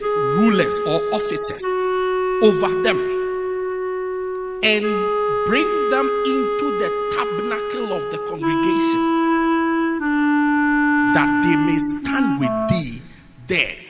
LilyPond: \new Staff \with { instrumentName = "clarinet" } { \time 4/4 \tempo 4 = 150 gis'1 | fis'1~ | fis'1 | gis'1~ |
gis'1~ | gis'4 e'2.~ | e'4 d'2.~ | d'2 cis'4 a4 | }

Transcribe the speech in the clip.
rulers or officers over them and bring them into the tabernacle of the congregation that they may stand with thee there.